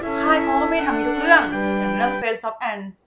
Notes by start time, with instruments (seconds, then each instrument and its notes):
0.00 double bass C#4, viola E4, saxophone A4, trumpet E5
0.75 double bass D4, viola D4, trumpet F#5
1.50 double bass G3, saxophone B4, trumpet G5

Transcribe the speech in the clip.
ค่ายเขาก็ไม่ได้ทำอย่างนี้ทุกเรื่อง อย่างเรื่อง Face of Anne